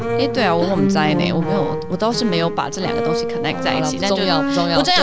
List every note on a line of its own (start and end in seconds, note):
0.00 0.35 A#3
0.36 0.71 G#3
0.73 1.08 G3
1.08 1.42 F3
1.43 2.12 D#3
2.12 2.82 G#3
2.84 3.52 A#3
3.52 4.21 C4
4.21 4.91 C#4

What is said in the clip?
哎，对啊，我我们在呢，我没有，我倒是没有把这两个东西 connect 在一起。不重要，不重要，不重要。